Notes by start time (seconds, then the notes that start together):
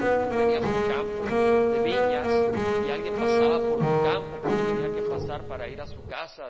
0.00 B3
0.30 A#3
0.64 G#3
1.29 A#3
1.91 B3
2.23 A#3
2.55 G#3
3.17 A#3
3.81 D#3
4.48 G#3